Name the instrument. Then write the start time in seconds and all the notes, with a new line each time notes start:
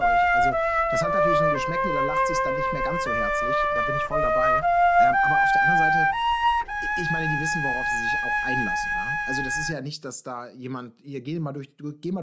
flute
0.00 F5
0.51 E5
1.03 D5
1.54 C5
3.05 D5
4.09 D#5
4.61 F5
5.12 G5
6.12 A#5
6.67 G#5